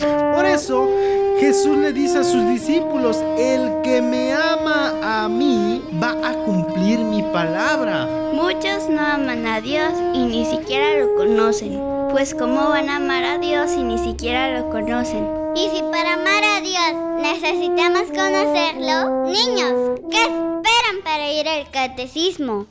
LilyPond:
\new Staff \with { instrumentName = "horn" } { \time 4/4 \tempo 4 = 93 d'4 g'2 f'4 | dis'1 | f'4 dis'2.~ | dis'2. f'4 |
dis'8 gis'4. cis'4 dis'4 | f'2 dis'2~ | dis'2 e'4 f'4 | d'4 c'4 b4 e'4 | }